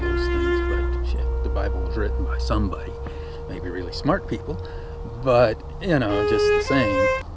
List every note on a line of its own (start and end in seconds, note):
0.00 1.10 F4
1.10 6.09 A#4
6.09 6.65 G#4
6.65 7.21 C5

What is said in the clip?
those things, but shit, the Bible was written by somebody, maybe really smart people, but, you know, just the same,